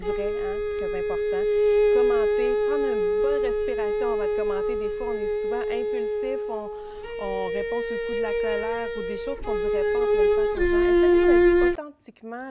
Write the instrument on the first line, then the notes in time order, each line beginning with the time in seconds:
viola
0.02 G#4
7.03 A#4
9.43 G#4
10.57 F4